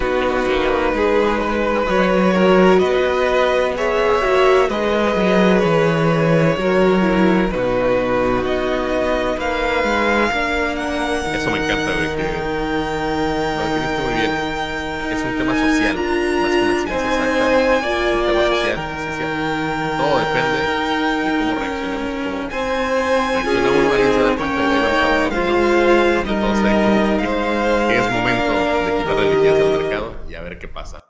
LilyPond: <<
  \new Staff \with { instrumentName = "violin" } { \time 4/4 \tempo 4 = 64 b'2 cis''4 dis''4 | e''4 dis''4 cis''2 | b'4 dis''4 f''4. fis''8~ | fis''4 g''2.~ |
g''8 gis''8 ais''4 gis''4. g''16 gis''16 | g''1 | gis''2 g''4 f''4 | dis''4 f''2 dis''4 | }
  \new Staff \with { instrumentName = "violin" } { \time 4/4 fis'4 gis'8 b'4 ais'8 b'4 | cis''4 b'2 ais'4 | fis'2 b'4 ais'4~ | ais'1~ |
ais'2 c''4 d''4 | ais'1 | c''4 gis'4 cis''4 c''4 | ais'4 c''4 ais'2 | }
  \new Staff \with { instrumentName = "viola" } { \time 4/4 dis'2 fis'2 | gis'8 fis'8 gis'2 fis'8 e'8 | dis'2. d'4 | dis'1~ |
dis'4 f'4 dis'4 f'4 | dis'1~ | dis'4 f'8 dis'8 cis'8 dis'8 f'4 | dis'2 d'4 g'4 | }
  \new Staff \with { instrumentName = "cello" } { \time 4/4 b8 ais8 gis4 fis4 b4~ | b8 ais8 gis8 fis8 e4 fis4 | b,4 b4 ais8 gis8 ais4 | dis1 |
dis'4 d'4 c'4 ais4 | dis2 dis'4 cis'4 | c'4 cis'8 c'8 ais4 gis4 | g4 gis4 ais4 dis4 | }
>>